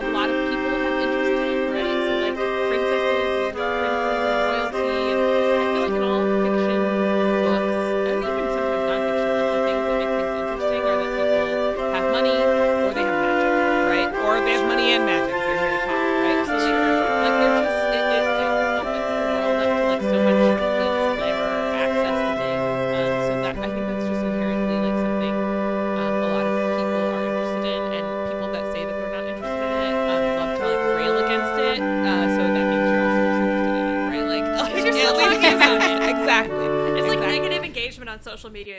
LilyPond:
<<
  \new Staff \with { instrumentName = "clarinet" } { \time 4/4 \tempo 4 = 51 c''4. d''8 dis''4 f''4 | dis''4 d''2 e''4~ | e''4 d''4 e''4 f''4 | g''4 a''4 f''4 g''8 f''8 |
e''4 d''4 e''2 | d''1~ | d''4 e''4 fis''4 g''4~ | g''4 e''8 d''8 e''4 d''4 | }
  \new Staff \with { instrumentName = "violin" } { \time 4/4 g'2 c''4 d''4 | c''4 b'2 c''4~ | c''4 d''4 c''4 b'4 | c''2 d''2~ |
d''8 c''8 b'8 d''4 c''16 b'16 c''4 | b'1~ | b'4 c''2 b'4~ | b'4 a'2. | }
  \new Staff \with { instrumentName = "clarinet" } { \time 4/4 dis'4. f'8 g'4 gis'4 | g'1~ | g'2. f'4 | g'4 f'8 g'8 a'4 g'4~ |
g'1~ | g'1~ | g'2 a'4 d'4~ | d'4. cis'16 b16 cis'4 fis'4 | }
  \new Staff \with { instrumentName = "cello" } { \time 4/4 c'2. b4 | c'4 g2 c'4~ | c'4 b4 c'4 d'4 | e'4 f'8 e'8 d'8 c'8 b4 |
c'4 g8 b8 c'4 c4 | g1~ | g4 c'4 a4 g4~ | g4 a2 d4 | }
>>